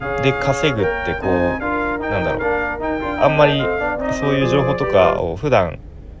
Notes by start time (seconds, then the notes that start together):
0.00 C#3 G#4 C#5 F5
0.41 C#4
0.77 A#3 A#4 G5
1.20 C4 D#4 C5 G#5
1.59 D4 F4 A#4 F5
1.98 D#4 G5
2.39 A#3 D4 F5
2.79 D#4 G5
3.00 D4 F4
3.17 C4 D#4 D#5
3.36 A#3 D4
3.58 A3 C4 F5
3.79 B3 D4 D5
3.98 C4 D#4 D#5
4.21 G4 C5
4.39 F3 G#4 D5
4.80 G3 G4 B4
4.98 F4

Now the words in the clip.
で稼ぐってこうなんだろうあんまりそういう情報とかを普段